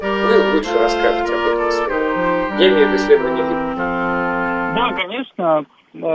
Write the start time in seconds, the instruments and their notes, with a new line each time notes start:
0.00 bassoon G3, clarinet G4, oboe A#4, flute D5
0.62 bassoon A3, clarinet F4, oboe C5, flute F5
1.24 bassoon A#3, oboe A#4, flute D5
1.57 oboe A4
1.87 bassoon D#3, clarinet D#4, oboe G4, flute C5
2.15 bassoon F3
2.48 bassoon G3, clarinet D4, flute A#4
3.14 bassoon E3, clarinet C4
3.75 bassoon F3, oboe F4, flute A4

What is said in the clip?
вы лучше расскажете об этом исследовании? Я имею в виду исследование ВИП. Да, конечно.